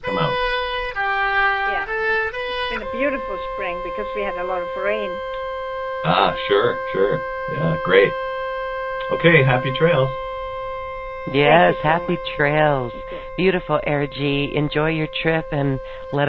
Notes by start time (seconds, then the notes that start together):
0.03 B4
0.94 G4
1.87 A4
2.32 B4
2.81 C5